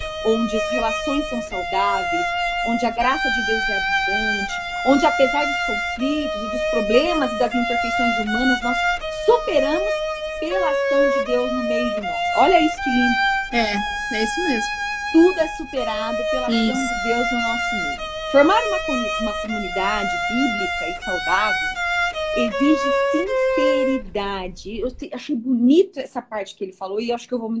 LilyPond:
\new Staff \with { instrumentName = "violin" } { \time 4/4 \tempo 4 = 80 dis''2 f''2 | g''2 f''2 | dis''2 f''4 fis''8 f''8 | dis''2 cis''4 dis''4 |
f''4 g''4 gis''2~ | gis''4 dis''4 f''2 | dis''2 f''2 | fis''4 f''8 dis''8 cis''4 c''4 | }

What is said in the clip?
onde as relações são saudáveis, onde a graça de Deus é abundante, onde apesar dos conflitos e dos problemas e das imperfeições humanas, nós superamos pela ação de Deus no meio de nós. Olha isso que lindo. É, é isso mesmo. Tudo é superado pela ação isso. de Deus no nosso meio. Formar uma, uma comunidade bíblica e saudável exige sinceridade. Eu te, achei bonito essa parte que ele falou e acho que eu vou me